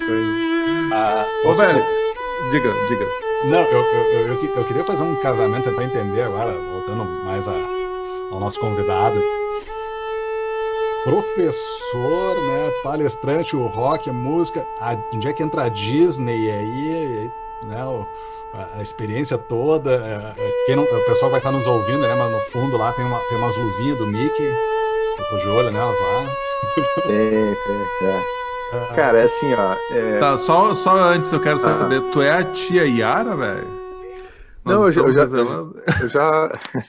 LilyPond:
\new Staff \with { instrumentName = "violin" } { \time 4/4 \tempo 4 = 56 e'4 a'4 b'4 a'4 | g'2 fis'2 | gis'4 a'2 b'4 | a'1~ |
a'2. b'4 | cis''4 b'4. a'4 d''8 | b'8 cis''4 b'4. ais'4 | fis'1 | }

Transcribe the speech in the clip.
coisas. Ah, Ô, velho, diga, diga. Não, eu, eu, eu, eu, queria fazer um casamento, tentar entender agora, voltando mais a, ao nosso convidado. Professor, né, palestrante, o rock, a música, a, onde é que entra a Disney aí, né, o, a experiência toda, é, é, quem não, o pessoal vai estar nos ouvindo, né, mas no fundo lá tem, uma, tem umas luvinhas do Mickey, que eu tô de olho nelas lá. Tem, tem, é. Ah. Cara, é assim, ó. É... Tá, só, só antes eu quero ah. saber, ah. tu é a tia Yara, velho? Não, eu já, eu já, eu já,